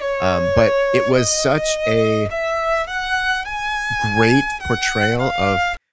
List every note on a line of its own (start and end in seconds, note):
0.00 1.13 C#5
1.13 2.29 D#5
2.30 2.87 E5
2.87 3.45 F#5
3.45 4.59 G#5
4.59 5.17 F#5
5.19 5.76 F5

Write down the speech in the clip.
Um, but it was such a great portrayal of